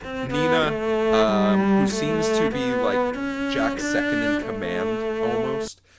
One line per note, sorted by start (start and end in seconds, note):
0.03 0.30 C4
0.30 0.61 B3
0.64 1.26 A3
1.26 1.89 G3
1.90 2.51 A3
2.51 3.14 B3
3.14 3.77 C#4
3.80 4.41 D4
4.41 5.67 A3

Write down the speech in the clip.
Nina, um, who seems to be like Jack's second in command almost,